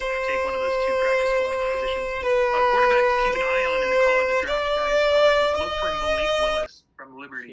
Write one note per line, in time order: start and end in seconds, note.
0.00 2.22 C5
2.22 3.33 B4
3.33 4.44 C5
4.47 5.55 D5
5.55 6.66 D#5